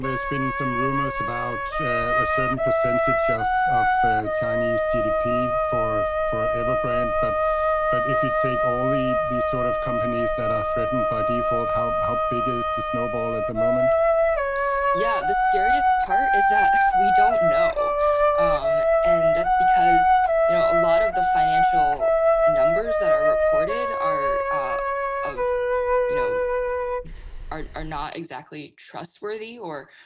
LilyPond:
\new Staff \with { instrumentName = "flute" } { \time 4/4 \tempo 4 = 71 cis''2 dis''4 e''4 | fis''4 dis''2.~ | dis''1~ | dis''1 |
e''4 cis''4 fis''4 g''4 | fis''8 e''8 d''4 e''4 fis''4 | e''4 fis''4 e''4 dis''4 | cis''2 b'2 | }